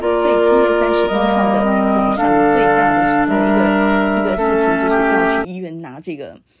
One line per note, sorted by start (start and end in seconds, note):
0.00 1.09 A#3
0.00 1.10 F4
0.00 2.17 A#4
0.00 1.07 D5
1.07 2.18 G3
1.07 1.63 A#3
1.07 2.16 D#5
1.63 2.16 C4
2.16 3.27 D3
2.16 4.35 D4
2.16 3.26 A4
2.16 3.25 F5
3.27 4.36 G3
3.27 4.37 A#4
3.27 5.45 E5
4.36 5.45 A3
4.36 5.45 C#4
4.36 4.90 A4
4.90 5.44 G4